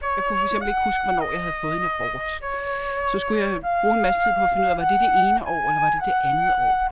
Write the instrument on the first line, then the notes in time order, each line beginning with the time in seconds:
flute
0.01 C#5
0.60 F#5
1.20 D#5
2.41 C#5
3.62 F5
4.78 F#5
5.44 G#5
5.99 F#5